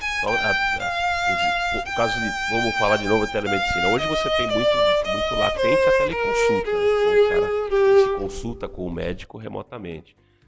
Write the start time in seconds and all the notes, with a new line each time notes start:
0.00 G#5
0.27 G5
0.79 F5
1.85 G5
3.45 F5
3.98 D#5
4.49 D5
5.04 D#5
5.56 C5
6.11 A#4
6.64 G#4
7.69 G4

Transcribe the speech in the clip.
Então, a, a, esse, o caso de, vamos falar de novo, telemedicina. Hoje você tem muito, muito latente a teleconsulta, né? Então o cara ele se consulta com o médico remotamente.